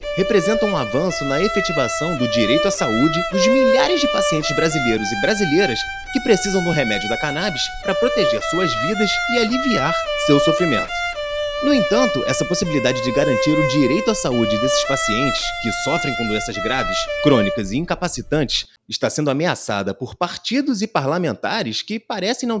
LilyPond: \new Staff \with { instrumentName = "violin" } { \time 4/4 \tempo 4 = 109 d''2 e''2 | d''4 e''4 c''4 d''4 | e''8 f''8 g''2 fis''4~ | fis''2~ fis''16 d''4 e''8.~ |
e''16 f''4 e''4 d''4 e''8 f''16~ | f''16 d''2~ d''8. c''4~ | c''2 d''4 e''4 | f''2 e''4 d''4 | }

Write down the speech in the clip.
representa um avanço na efetivação do direito à saúde dos milhares de pacientes brasileiros e brasileiras que precisam do remédio da cannabis para proteger suas vidas e aliviar seu sofrimento. No entanto, essa possibilidade de garantir o direito à saúde desses pacientes que sofrem com doenças graves, crônicas e incapacitantes está sendo ameaçada por partidos e parlamentares que parecem não